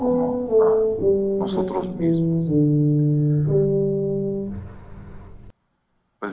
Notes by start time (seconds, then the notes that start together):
0.00 B3
0.48 A3
1.00 G3
1.50 F#3
1.98 E3
2.47 D3
3.48 G3